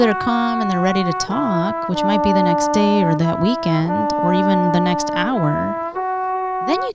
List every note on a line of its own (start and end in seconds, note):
0.00 1.29 F#4
1.30 1.92 E4
1.92 3.20 D4
3.20 3.84 E4
3.87 5.32 D4
5.32 5.94 E4
5.94 6.90 F#4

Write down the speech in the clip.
they're calm and they're ready to talk, which might be the next day or that weekend or even the next hour, then you